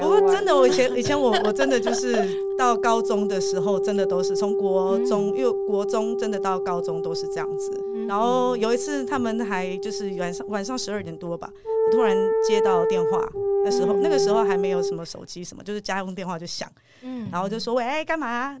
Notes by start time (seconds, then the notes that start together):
0.00 G4
0.41 F#4
0.85 G4
11.64 A4
13.33 G4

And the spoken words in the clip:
我真的，我以前以前我我真的就是到高中的时候，真的都是从国中，因为国中真的到高中都是这样子。然后有一次，他们还就是晚上晚上十二点多吧，我突然接到电话。那时候，嗯、那个时候还没有什么手机，什么就是家用电话就响，嗯，然后就说喂，干嘛？